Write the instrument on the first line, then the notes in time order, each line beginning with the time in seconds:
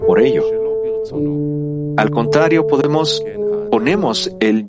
tuba
0.00 A3
1.12 D3
2.22 A3
3.33 G#3
3.91 F#3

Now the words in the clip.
por ello. Al contrario, podemos, ponemos el